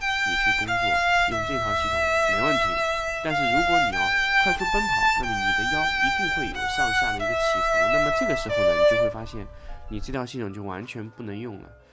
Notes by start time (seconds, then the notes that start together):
0.00 G5
0.67 F5
1.31 E5
3.29 F5
3.92 G5
4.59 A5
5.23 G5
6.55 F#5
7.19 E5
8.48 D5